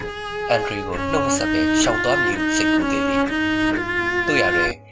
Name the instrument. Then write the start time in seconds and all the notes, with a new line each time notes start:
cello
0.00 G#4
0.96 C#4
1.38 D#4
1.87 F4
2.36 D#4
2.81 C#4
3.29 D#4
3.76 F4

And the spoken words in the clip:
အန်ဒရီကိုနှုတ်မဆက်ပဲရှောင်သွားမည်ဟုစိတ်ကူးသေးသည်တို့ရတွင်